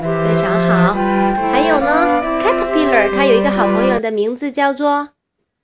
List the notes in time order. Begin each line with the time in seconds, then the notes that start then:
0.00 E3 G4 C5 E5
0.48 F3
0.91 G3 F4 B4 G5
1.35 A3 E4 C5
1.79 B3 D4 D5 F5
2.20 C4 E4 E5
2.46 F4
2.66 G4 C5
3.11 G3 D5
3.53 F4 B4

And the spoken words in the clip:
非常好。还有呢，caterpillar 它有一个好朋友的名字叫做